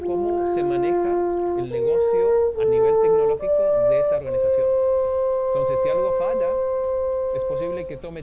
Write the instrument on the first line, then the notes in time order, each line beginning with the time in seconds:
horn
0.00 F4
1.70 A#4
2.54 A4
3.39 D5
4.25 C5